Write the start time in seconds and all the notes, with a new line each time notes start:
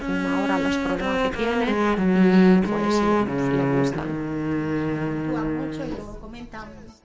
0.00 C#4
1.00 C4
1.34 A#3
1.67 G#3
1.97 F#3
2.65 G#3
3.26 C#3
3.95 D#3